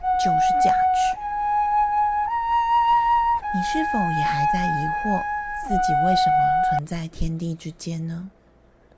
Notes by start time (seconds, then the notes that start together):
0.00 F#5
1.14 G#5
2.26 A#5
3.42 G#5
5.67 F#5